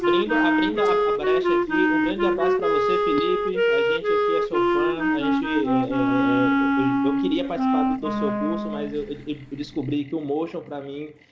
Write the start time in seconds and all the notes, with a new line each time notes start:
0.00 F4
0.26 D#4
0.73 G#4
1.20 F#4
1.42 F4
1.66 D#4
2.16 F4
2.37 F#4
2.59 G#4
3.54 A#4
4.01 G#4
4.50 F4
4.96 D#4
5.18 C#4
5.41 D#4
5.62 C4
5.87 C#4
7.55 C4
7.99 G#3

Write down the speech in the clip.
Abrindo, Cara, abrindo a, a brecha aqui, um grande abraço para você, Felipe. A gente aqui é seu fã. A gente, é, é, é, eu, eu queria participar do, do seu curso, mas eu, eu- eu descobri que o motion para mim